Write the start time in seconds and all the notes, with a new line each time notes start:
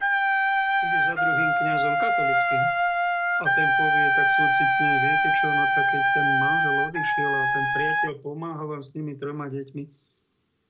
0.00 G5
1.15 F5
3.45 G5
6.93 G#5